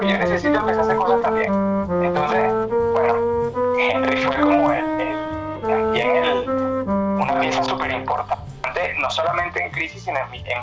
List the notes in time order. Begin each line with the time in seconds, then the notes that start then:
0.00 G3
0.19 F3
0.43 D4
0.59 A3
1.05 A#3
1.23 A3
1.46 G3
1.87 F3
2.26 A3
2.69 A#3
3.53 B3
3.92 C4
4.36 D4
4.76 D#4
5.61 A3
6.01 B3
6.45 C4
6.85 G3
7.26 C3